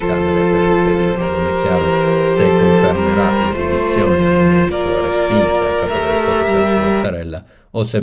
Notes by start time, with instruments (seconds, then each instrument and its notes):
0.00 cello F3, viola F4, violin A4 C5
1.15 viola G4, violin A#4
1.77 cello E3
2.36 cello F3, violin A4
2.94 cello G3, violin A#4
3.52 cello A3, viola F4, violin C5
4.09 cello F3
4.69 cello A#3, violin A#4 D5
5.89 cello A3, viola G4, violin E5
6.46 cello G3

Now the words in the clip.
Camere per riferire. Non è chiaro se confermerà le dimissioni al momento respinte al capo dello Stato Sergio Mattarella o se